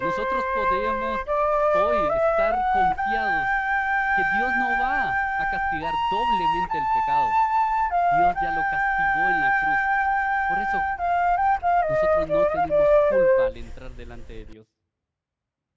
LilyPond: \new Staff \with { instrumentName = "flute" } { \time 4/4 \tempo 4 = 142 c''2. d''4~ | d''4 e''4 fis''4 g''4~ | g''1~ | g''4.~ g''16 ais''2 a''16~ |
a''2~ a''8. f''4 g''16~ | g''1~ | g''2 f''4 g''8 f''8 | dis''4 d''8 dis''16 f''16 d''4 c''4 | }